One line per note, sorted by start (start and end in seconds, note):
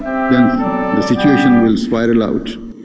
0.00 0.59 C4
0.00 1.11 C4
0.00 0.58 G4
0.00 0.56 E5
0.58 1.16 F#3
0.58 1.14 A4
0.58 1.72 D5
1.11 1.72 G3
1.11 1.67 B3
1.11 1.72 G4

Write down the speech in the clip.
then the situation will spiral out